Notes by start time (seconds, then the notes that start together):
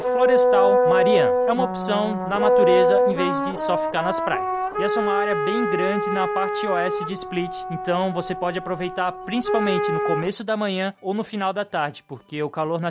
0.00 B3
1.55 F#3
2.36 B3
3.14 C#4
3.54 D#4
3.93 E4
4.32 F#4
4.74 G#4
7.09 F#4
9.44 G#4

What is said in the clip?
Florestal Marian. É uma opção na natureza em vez de só ficar nas praias. E essa é uma área bem grande na parte oeste de Split, então você pode aproveitar principalmente no começo da manhã ou no final da tarde, porque o calor na